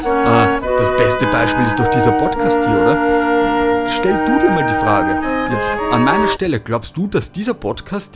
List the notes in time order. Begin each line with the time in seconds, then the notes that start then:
0.00 A#3 C#4 C#5 F#5
0.59 B3 F#4 B4 D#5
1.18 G#3 D#4 G#5
1.76 D#3 A#4 F#5
2.33 A#3 D4 F5
4.06 D#4 G5
5.20 C4 D#5 G#5
5.49 G#3 G#4 C5
5.76 D#4 C#5 A#5
6.07 G4